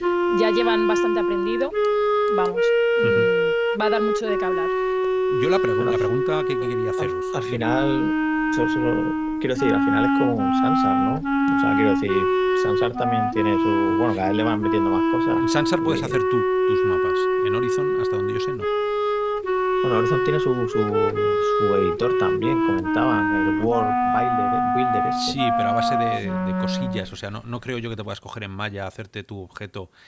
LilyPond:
\new Staff \with { instrumentName = "clarinet" } { \time 4/4 \tempo 4 = 71 f'2 gis'4 ais'4~ | ais'8 gis'8 fis'2.~ | fis'4 dis'2~ dis'16 cis'8.~ | cis'16 c'4 cis'4 fis'4 b8 e'16~ |
e'8. dis'8 e'4.~ e'16 fis'4~ | fis'2 gis'4 fis'4~ | fis'8 gis'16 a'16 gis'4 fis'8 e'8 dis'4 | b2 ais4 fis4 | }